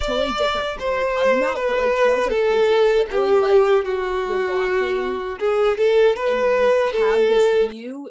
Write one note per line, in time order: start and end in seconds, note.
0.00 0.77 D5
0.79 1.55 C5
1.55 2.29 B4
2.29 3.06 A4
3.10 3.85 G4
3.85 5.38 F#4
5.38 5.77 G#4
5.77 6.15 A4
6.15 6.92 B4
6.92 7.69 A4